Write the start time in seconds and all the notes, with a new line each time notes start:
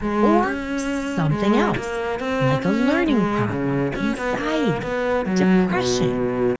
0.01 G#3
0.43 C#4
1.30 G#3
1.77 A#3
2.19 C4
2.62 C#4
3.06 G#3
3.48 C#3
3.95 C#4
4.17 B3
4.38 A#3
4.82 B3
5.25 F#3
5.72 B2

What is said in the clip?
or something else like a learning problem, anxiety, depression,